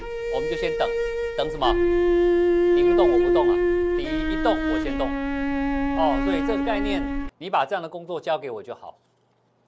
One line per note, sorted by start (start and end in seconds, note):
0.00 1.62 A#4
1.62 4.04 F4
4.04 4.85 D#4
4.85 7.28 C#4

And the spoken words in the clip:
我们就先等等什么？敌不动我不动啊，敌一动我先动。哦，所以这个概念，你把这样的工作交给我就好。